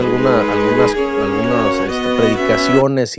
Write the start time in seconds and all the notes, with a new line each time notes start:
0.00 G#3 D#4 G#4 B4
0.94 A#3 C#4 C#5
1.44 F#4
1.87 B3 D#5
2.36 C#4 E5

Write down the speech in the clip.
alguna, algunas, algunas este, predicaciones